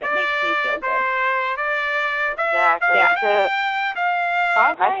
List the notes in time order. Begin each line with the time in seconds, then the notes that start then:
0.02 D5
0.81 C5
1.56 D5
2.37 E5
2.80 F5
3.16 G5
3.95 F5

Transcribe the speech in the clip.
It makes me feel good. Exactly. Yeah. All right.